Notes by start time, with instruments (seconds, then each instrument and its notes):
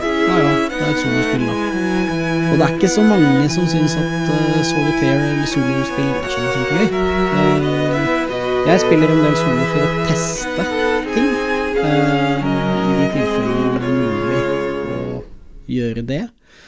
0.00 cello C#4, viola E4, violin G#4 E5
0.67 cello B3, viola D#4, violin B4 F#5
1.05 cello A3
1.38 cello G#3, viola E4, violin G#5
1.72 cello F#3
2.08 cello E3
2.79 cello B3, violin F#5
3.10 viola D#4
3.45 cello E3, viola E4, violin G#5
4.81 cello E4
5.19 cello D#4
5.50 cello C#4, violin C#5
5.89 cello B3
6.21 cello A#3, viola F#4, violin F#5
6.89 cello F#3, violin A#4 E5
7.57 cello B3, violin B4 D#5
7.91 viola E4, violin E5
8.29 cello B2, viola F#4, violin D#5
8.64 viola A4
8.97 cello E3, viola G#4, violin E5
10.36 cello B3, viola D#4, violin F#5
10.69 violin A4
11.03 cello C4, violin G#4 G#5
11.73 viola C#4, cello C#4, violin F5
12.40 cello F#3, violin A#4 D#5
13.11 cello G#3, viola C4, violin G#4
13.45 violin F#4
13.80 cello C#3, viola G#3, violin F4 C#5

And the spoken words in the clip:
Ja ja, det er et solospill, da. Og det er ikke så mange som syns at uh, solitaire eller solospill er sånn kjempegøy. Uh, jeg spiller en del solo for å teste ting, uh, i de tilfellene hvor det er mulig å gjøre det.